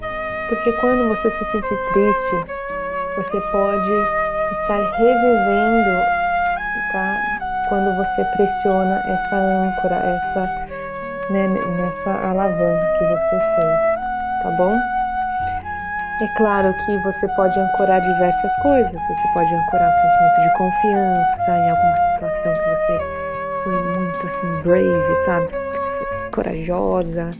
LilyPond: \new Staff \with { instrumentName = "flute" } { \time 4/4 \tempo 4 = 73 dis''2 c''4 cis''4 | dis''2 f''2 | gis''4 fis''2.~ | fis''4 cis''2 dis''4 |
e''4 fis''2 gis''4~ | gis''4 fis''2 gis''4 | f''4 gis''8 fis''8 f''4 dis''4 | cis''2 c''4 cis''4 | }